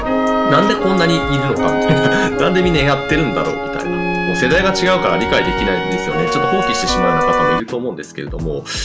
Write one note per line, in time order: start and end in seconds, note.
0.00 0.75 C4
0.00 0.76 D#4
0.00 0.79 D#5
0.06 4.60 G#4
0.75 1.51 C#4
0.75 1.55 C#4
0.75 1.55 F5
1.55 2.31 C4
1.55 2.30 D#4
1.55 2.30 F#5
2.30 6.09 C#4
2.30 3.83 C#4
2.30 3.82 F5
3.83 4.59 F3
3.83 4.57 G#5
4.57 6.11 F#3
4.57 6.11 A#4
4.57 6.84 F#5
6.09 6.87 A#3
6.09 7.60 F#4
6.09 6.87 C#5
6.87 7.60 B3
6.87 7.60 B4
6.87 7.60 D5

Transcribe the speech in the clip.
なんでこんなにいるのかみたいな。なんでみんなやってるんだろうみたいな。もう世代が違うから理解できないですよね。ちょっと放棄してしまうような方もいると思うんですけれども。